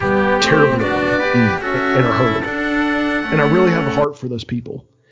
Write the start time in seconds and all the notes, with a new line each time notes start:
0.00 G3 B3 G4
0.39 A3 C4
0.78 B3 D4 F#4 D5
1.18 G4 B4
1.61 C#4 F#4 A4 E5
2.02 E4
2.42 D4 F#5
3.23 A3 C#4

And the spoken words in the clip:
terribly alone mm. and are hurting. And I really have a heart for those people.